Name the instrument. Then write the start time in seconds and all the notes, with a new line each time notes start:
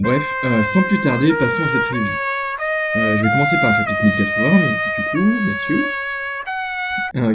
trumpet
0.03 C5
1.29 A#4
1.92 C#5
2.58 D#5
3.23 F5
3.86 D#5
5.14 C#5
6.45 F#5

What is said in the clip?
bref, sans plus tarder, passons à cette review. je vais commencer par le chapitre 1080, mais du coup, bien sûr, euh,